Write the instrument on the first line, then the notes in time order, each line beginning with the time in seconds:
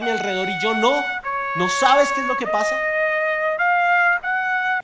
trumpet
0.01 F#5
1.23 C#5
2.44 D#5
3.58 F5
4.22 F#5